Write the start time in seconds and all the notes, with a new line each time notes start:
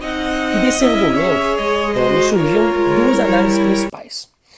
0.00 C4 D#4 D#5 F#5
0.80 C#4 E4 E5
1.15 G#4 C#5
1.56 G#3 D#5
1.96 F#4 C5
2.32 A#3 F4 A#4 C#5
2.76 G#3
3.12 G3 E4